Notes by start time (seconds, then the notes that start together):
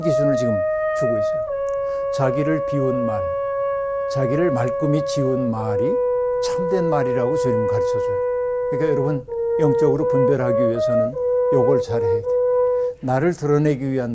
0.00 D#5
1.47 C#5
5.56 B4
9.28 A#4
9.99 B4
10.38 C#5
10.74 D#5
11.12 B4
11.87 A#4
12.22 B4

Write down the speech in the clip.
기준을 지금 주고 있어요. 자기를 비운 말, 자기를 말끔히 지운 말이 참된 말이라고 주님은 가르쳐 줘요. 그러니까 여러분 영적으로 분별하기 위해서는 요걸 잘해야 돼. 나를 드러내기 위한